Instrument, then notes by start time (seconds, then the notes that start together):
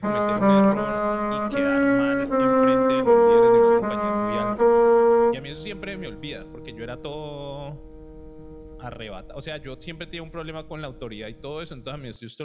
bassoon
0.02 G#3
0.39 G3
0.74 G#3
1.51 C#4
2.30 C4
3.04 A#3
3.80 G#3
4.57 A#3
5.32 D#3